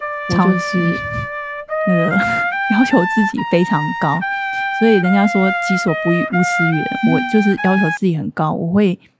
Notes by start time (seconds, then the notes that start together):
0.00 D5
1.68 D#5
2.10 F5
2.51 G5
2.90 A5
3.36 A#5
4.21 G5
5.03 F5
5.87 D#5
6.32 F5
6.72 G5
7.56 G#5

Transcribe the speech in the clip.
我就是那个。要求自己非常高，所以人家说“己所不欲，勿施于人”。嗯。我就是要求自己很高，我会